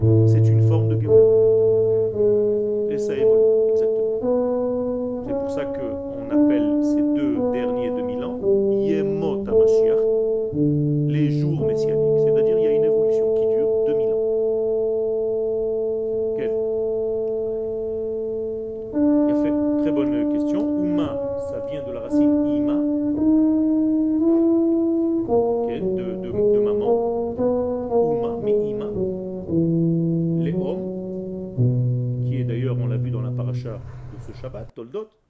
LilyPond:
\new Staff \with { instrumentName = "tuba" } { \time 4/4 \tempo 4 = 57 a,4 a4 gis4 a4 | b4 cis'4 d'4 b4 | g4 a4 d4 a4~ | a1~ |
a2 d'2 | cis'4 d'4 dis'4 e'4 | ais8 fis8 gis8 ais8 b8 ais8 gis8 fis8 | e4 fis4 b,2 | }